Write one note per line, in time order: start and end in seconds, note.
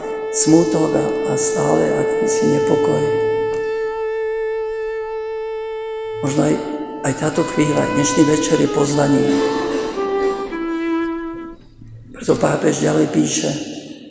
0.00 7.33 A4
7.33 8.63 B4
8.63 8.89 G#4
8.91 9.94 A4
9.94 10.47 G4
10.50 11.56 E4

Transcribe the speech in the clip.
smútok a, a stále akýsi nepokoj. Možno aj, aj táto chvíľa, dnešný večer je pozvaný. Preto pápež ďalej píše,